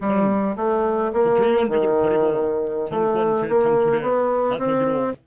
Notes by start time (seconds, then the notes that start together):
0.00 G3
0.56 A3
1.13 A#3
1.68 D#3
2.90 A3
3.49 A#3
4.01 B3
4.58 C4